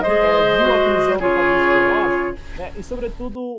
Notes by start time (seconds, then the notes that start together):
0.00 G#4 C5 D#5
0.07 G#3
0.60 F#4
1.18 C#3 F4 G#4 C#5